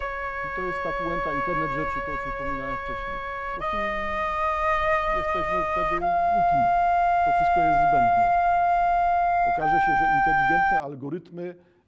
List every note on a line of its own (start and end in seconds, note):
0.00 3.59 C#5
3.60 6.00 D#5
6.00 9.60 F5
9.60 10.80 G5